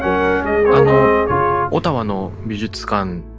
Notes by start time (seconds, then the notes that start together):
0.00 F#3 C#4 A#4 F#5
0.42 G#3 G#4 D#5
0.65 C4 C#5
0.74 A#3
0.85 C4 D#5
1.26 C#3 F4 C#5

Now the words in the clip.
あのオタワの美術館